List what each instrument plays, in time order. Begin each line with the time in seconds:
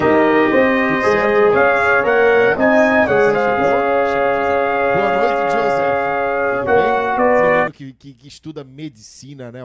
0.00 tuba D#4, trombone G4, horn A#4, trumpet D#5
0.50 tuba C4, horn C5
1.02 tuba G#3, trombone G#4
1.53 tuba C#4, horn C#5, trumpet F5
2.04 tuba A#3, trombone A#4, trumpet F#5
2.55 tuba C4, trombone D#4, horn D#5, trumpet G#5
3.06 tuba G#3, trombone G#4, horn C#5, trumpet F#5
3.33 horn C5, trumpet F5
3.57 tuba C#4, horn C#5
6.66 tuba A#3, trombone F#4, trumpet F#5
7.16 tuba B3, horn B4, trumpet D5